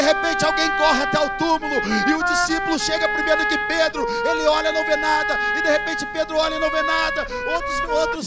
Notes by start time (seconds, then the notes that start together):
0.00 G4
1.60 G#4
1.89 G4
2.19 F4
2.48 G4
2.78 G#4
3.94 A#4
4.50 G#4
6.41 C#5
7.30 B4
7.59 C#5
7.87 A#4